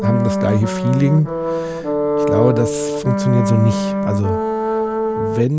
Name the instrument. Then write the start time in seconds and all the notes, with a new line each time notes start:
bassoon
0.00 G3
0.60 F#3
1.24 E3
1.82 D3
3.02 G3
4.22 A3